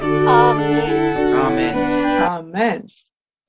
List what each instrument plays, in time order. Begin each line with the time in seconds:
0.00 tuba D3, viola F#4, violin A4, flute D5
0.56 viola D4, flute F#5
0.86 viola E4
1.15 tuba D4, viola F#4
1.43 tuba C#4, viola E4
1.72 tuba B3, viola D4, violin B4
2.02 flute G5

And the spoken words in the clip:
Amen. Amen. Amen.